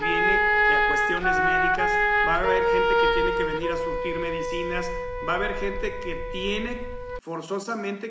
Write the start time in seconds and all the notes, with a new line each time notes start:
0.00 G#4
1.21 F#4
1.77 G#4
2.43 A#4
3.61 B4